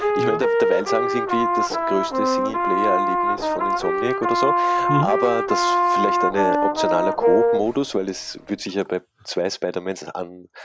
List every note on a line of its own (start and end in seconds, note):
0.00 0.40 G#4
0.40 0.83 A#4
0.85 1.28 G4
1.28 1.70 F4
1.72 2.10 E4
2.10 2.53 C4
2.53 3.37 F4
3.41 3.59 D#4
3.59 3.80 F4
3.81 4.22 G4
4.22 5.06 F4
5.07 5.48 G4
5.48 6.33 F4
6.33 6.75 D4
6.75 7.17 D#4
7.20 7.62 A#3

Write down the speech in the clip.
Ich Ja. meine, der, derweil sagen sie irgendwie das größte Singleplayer-Erlebnis von Insomniac oder so, Mhm. aber das vielleicht eine optionaler Koop-Modus, weil es wird sich ja bei zwei Spider-Mans an,